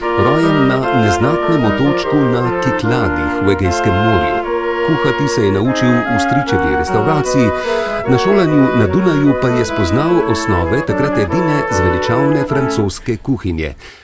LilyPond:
<<
  \new Staff \with { instrumentName = "flute" } { \time 4/4 \tempo 4 = 149 d''4 dis''4 f''4 d''4 | dis''8 d''8 c''2 ais'4~ | ais'4 f''2 cis''4~ | cis''2 dis''4 f''4 |
fis''2 dis''4 e''4 | fis''8 e''8 dis''4 cis''4 dis''4 | e''8 dis''8 cis''4 b'8 cis''8 d''4 | cis''4 b'2 a'4 | }
  \new Staff \with { instrumentName = "oboe" } { \time 4/4 ais'2 c''4 ais'4~ | ais'2 a'4 f'4~ | f'4 c''2 ais'4~ | ais'2 gis'2 |
fis'4 ais'4 b'2 | cis''4 b'4 ais'4 b'4~ | b'4. a'4 gis'8 a'8 gis'8 | a'2~ a'8 gis'8 e'4 | }
  \new Staff \with { instrumentName = "clarinet" } { \time 4/4 f'4 g'4 f'2 | dis'8 f'8 g'4 f'8 dis'8 d'4~ | d'4 f'2.~ | f'2 dis'4 cis'4~ |
cis'4 fis'2 gis'4 | fis'1 | e'2. d'4 | e'4 fis'4 e'8. d'16 cis'4 | }
  \new Staff \with { instrumentName = "bassoon" } { \time 4/4 ais4 g4 a4 ais8 a8 | g8 f8 dis4 f4 ais,4~ | ais,4 a2 ais4~ | ais2 c'4 cis'4 |
ais4 fis4 b4 ais8 gis8 | ais4 b4 fis4 b8 a8 | gis4 a4 e4 fis4 | e4 d4 e4 a,4 | }
>>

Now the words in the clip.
rojen na neznatnem otočku na Kikladih v Egejskem morju. Kuhati se je naučil v stričevi restauraciji, na šolanju na Dunaju pa je spoznal osnove takrat edine zveličavne francoske kuhinje.